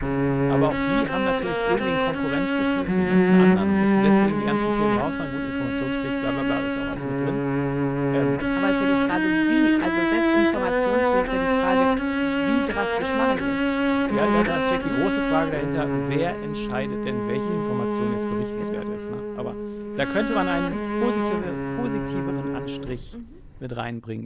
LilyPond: \new Staff \with { instrumentName = "cello" } { \time 4/4 \tempo 4 = 84 cis4 cis'8 c'8 ais8 c'8 cis'4 | fis4 g4 gis4 cis'4~ | cis'4.~ cis'16 cis2 cis'16~ | cis'8. dis'4 e'4 b4 c'16~ |
c'8. cis'4 ais8 c'8 cis'4 gis16~ | gis16 c'8 cis'4 cis4 gis4~ gis16~ | gis1 | cis'4 gis4 cis2 | }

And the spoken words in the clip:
Aber auch die haben natürlich irgendwie ein Konkurrenzgefühl zu den ganzen anderen und müssen deswegen die ganzen Themen raushauen. Gut, Informationspflicht, bla bla bla, das ist ja auch alles mit drin. Ähm, Aber es ist ja die Frage, wie, also selbst Informationspflicht ist ja die Frage, wie drastisch mache ich es? Ja, da, da steckt die ne? große Frage dahinter, wer entscheidet denn, welche Hm. Information jetzt Genau. berichtenswert ist. Ne? Aber da könnte Also- man einen positive, positiveren Anstrich Mhm. mit reinbringen.